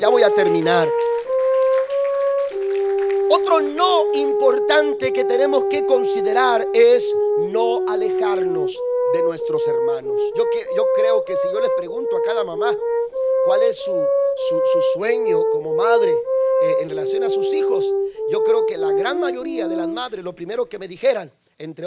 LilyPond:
\new Staff \with { instrumentName = "horn" } { \time 4/4 \tempo 4 = 96 gis'4 ais'4 c''4 cis''4 | g'2 gis'2 | g'2. gis'4 | fis'2 b'4 ais'4 |
gis'8 ais'8 c''4 cis''8 c''8 ais'4 | gis'8 ais'8 c''4 cis''4 c''4 | a'4 ais'4 c''4 g'4~ | g'4 a'4 g'8 f'8 e'4 | }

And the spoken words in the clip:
Ya voy a terminar. Otro no importante que tenemos que considerar es no alejarnos de nuestros hermanos. Yo, yo creo que si yo les pregunto a cada mamá cuál es su, sueño como madre eh, en relación a sus hijos, yo creo que la gran mayoría de las madres lo primero que me dijeran, entre